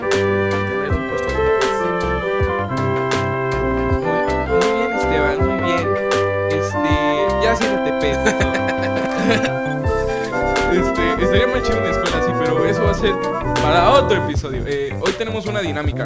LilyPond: <<
  \new Staff \with { instrumentName = "trumpet" } { \time 4/4 \tempo 4 = 134 d''2 e''2 | d''2 c''2~ | c''4 d''8 e''8 f''2 | e''4 d''2 a''4 |
ais''4 g''2.~ | g''2 a''8 g''8 f''4 | e''4 d''4 e''4 d''8 cis''8 | d''4 cis''4 b'2 | }
  \new Staff \with { instrumentName = "horn" } { \time 4/4 b'2 c''2~ | c''4 b'4 g'2~ | g'2 a'4 g'4~ | g'8 c''8 b'2 d''4~ |
d''4 c''2.~ | c''2. g'4~ | g'8 a'8 b'4 cis''4 b'4~ | b'4 ais'4 fis'2 | }
  \new Staff \with { instrumentName = "trombone" } { \time 4/4 g'2. a'4~ | a'4 g'8 f'8 e'2~ | e'4 d'4 c'4 d'4 | e'8 f'8 g'2 f'4~ |
f'4 e'2.~ | e'2. d'4 | e'8 f'8 g'2 fis'4 | g'8 e'8 cis'8 d'16 e'16 d'2 | }
  \new Staff \with { instrumentName = "tuba" } { \time 4/4 g2 c'8 b8 a8 g8 | f4 g4 c2 | c'4 b4 a4 b4 | c'4 g2 d'4 |
g4 c'2.~ | c'2 a4 b4 | c'4 b4 ais4 b4 | e4 fis4 b,2 | }
>>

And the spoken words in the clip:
eh, tener un puesto de tapas. Muy, muy bien, Esteban, muy bien. Este. Ya siéntate, pendejo. Este, estaría más chido una escuela así, pero eso va a ser para otro episodio. Eh, hoy tenemos una dinámica.